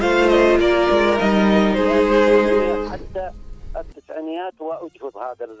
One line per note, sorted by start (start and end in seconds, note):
0.00 0.58 A3
0.00 1.16 F4
0.00 0.59 C5
0.00 0.28 F5
0.28 0.57 D#5
0.58 0.87 A#3
0.58 1.76 A#4
0.58 1.18 D5
0.90 1.19 G#3
1.16 1.76 G3
1.16 2.91 D#4
1.16 1.73 D#5
1.73 2.92 G#3
1.73 2.92 G#4
1.73 2.90 C5